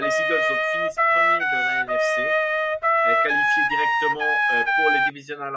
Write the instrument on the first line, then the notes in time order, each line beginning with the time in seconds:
trumpet
0.01 D#5
0.96 E5
1.39 F#5
1.87 D#5
2.82 E5
3.27 G#5
3.69 A#5
4.19 G#5
4.65 G5